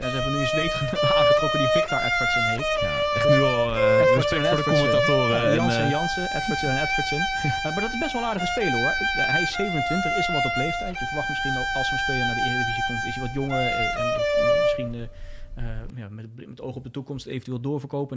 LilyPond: \new Staff \with { instrumentName = "violin" } { \time 4/4 \tempo 4 = 129 dis''2 d''4 dis''4 | f''4. dis''8 d''2 | c''4 d''2. | g''1~ |
g''2 f''8 g''4.~ | g''8 f''2. g''8~ | g''1~ | g''4 f''4 dis''8 d''4. | }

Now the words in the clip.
En ze hebben nu een zweet aangetrokken die Victor Edwardson heet. Ja, echt dus nu al uh, respect voor de commentatoren. Ja, Jansen en uh, Jansen, Edwardson en Edwardson. uh, maar dat is best wel een aardige speler hoor. hij is 27, is al wat op leeftijd. Je verwacht misschien dat als zo'n speler naar de Eredivisie komt, is hij wat jonger en misschien ja, met, met oog op de toekomst eventueel doorverkopen.